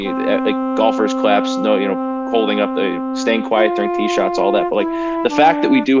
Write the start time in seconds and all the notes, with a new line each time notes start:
0.02 C4
3.53 F4
4.73 E4
5.27 D4